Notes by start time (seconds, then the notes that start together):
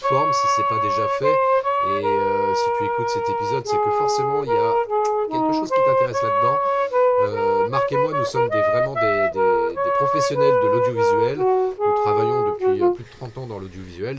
0.01 C#5
1.22 C5
1.62 C#5
2.01 A#4
3.63 G#4
4.45 A#4
4.86 G#4
5.27 D#4
5.69 C5
6.11 C#5
6.89 B4
7.30 A#4
7.69 C#5
7.91 B4
8.09 C#5
8.33 A#4
8.48 D#5
8.94 E5
9.32 A#4
9.73 C#5
10.32 B4
10.92 A#4
11.33 F#4
11.77 G#4
12.57 F#4
12.77 F4